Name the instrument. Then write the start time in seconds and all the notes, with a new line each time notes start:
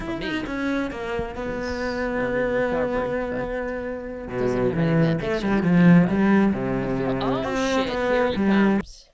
cello
0.00 E4
0.21 D#4
0.46 C#4
0.90 A#3
1.35 B3
4.28 B2
4.74 E3
5.20 A3
5.42 G3
5.63 F3
6.07 G3
6.53 C3
7.43 C4
7.87 B3
8.35 G3